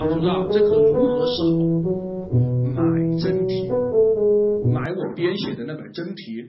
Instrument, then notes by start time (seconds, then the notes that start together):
tuba
0.00 E3
0.23 F#3
0.47 G#3
0.69 A3
0.93 B3
1.38 E3
1.83 F#3
2.32 B2
2.76 E3
3.22 F#3
3.69 B3
3.92 A3
4.15 G#3
4.63 B2